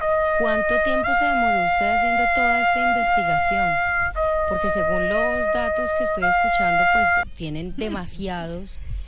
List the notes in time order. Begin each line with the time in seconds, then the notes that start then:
0.00 D#5
1.03 F5
4.15 D#5
6.21 F5